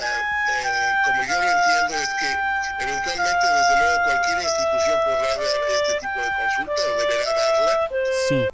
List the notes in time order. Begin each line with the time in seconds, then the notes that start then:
0.00 G#5
0.63 G5
1.27 F5
1.90 G5
3.16 F5
4.42 E5
5.37 D5
6.02 G5
6.66 D5
7.25 E5
7.90 C5